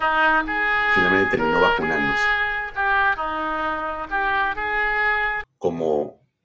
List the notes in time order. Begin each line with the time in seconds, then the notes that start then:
0.00 D#4
0.46 G#4
1.38 A#4
1.80 G#4
2.75 G4
3.16 D#4
4.10 G4
4.55 G#4